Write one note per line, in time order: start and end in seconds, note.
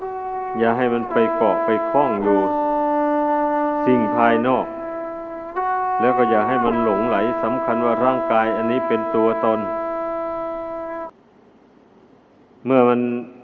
0.00 1.10 F#4
1.10 2.21 E4
2.24 4.45 D4
4.45 5.56 E4
5.56 6.67 F#4
6.69 11.10 E4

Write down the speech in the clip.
อย่าให้มันไปเกาะไปคล้องอยู่สิ่งภายนอกแล้วก็อย่าให้มันหลงไหลสำคัญว่าร่างกายอันนี้เป็นตัวตนเเมื่อมัน